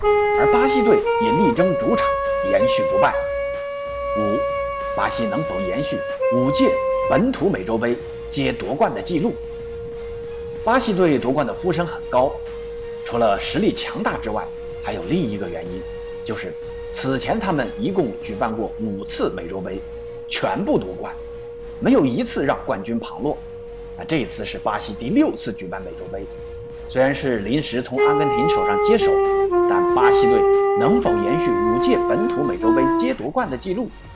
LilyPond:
\new Staff \with { instrumentName = "saxophone" } { \time 4/4 \tempo 4 = 58 gis'4 ais'8 cis''4 c''8 cis''4~ | cis''2 c''4 ais'4~ | ais'1~ | ais'1~ |
ais'1~ | ais'1~ | ais'2. gis'4 | g'8 f'8 g'4 f'4. e'8 | }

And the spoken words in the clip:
而巴西队也力争主场延续不败。五，巴西能否延续五届本土美洲杯？接夺冠的记录，巴西队夺冠的呼声很高，除了实力强大之外，还有另一个原因，就是此前他们一共举办过五次美洲杯，全部夺冠，没有一次让冠军旁落。那这一次是巴西第六次举办美洲杯，虽然是临时从阿根廷手上接手，但巴西队能否延续五届本土美洲杯接夺冠的记录，